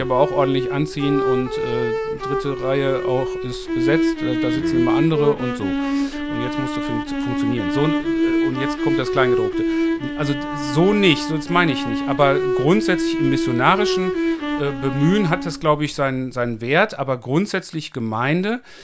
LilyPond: \new Staff \with { instrumentName = "viola" } { \time 4/4 \tempo 4 = 123 fis'2 g'4 a'4~ | a'8 g'8 fis'2~ fis'8 e'8~ | e'8 dis'4 e'4 a8 b8 cis'8~ | cis'8 d'2 cis'4 d'8~ |
d'8 e'4 d'8 e'8 fis'4 e'8~ | e'8 d'2. cis'8~ | cis'4 fis'4 e'2 | fis'4 e'8 d'8 cis'2 | }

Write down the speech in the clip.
aber auch ordentlich anziehen und äh, dritte Reihe auch ist besetzt, da, da sitzen immer andere und so. Und jetzt musst du fun funktionieren. So, äh, und jetzt kommt das Kleingedruckte. Also so nicht, so das meine ich nicht. Aber grundsätzlich im missionarischen äh, Bemühen hat das, glaube ich, seinen, seinen Wert, aber grundsätzlich Gemeinde